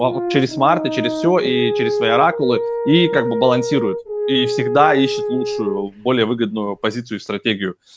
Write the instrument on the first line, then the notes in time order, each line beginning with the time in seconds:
horn
0.00 F4
0.48 D#4
1.35 G#4
2.29 A#4
4.05 G#4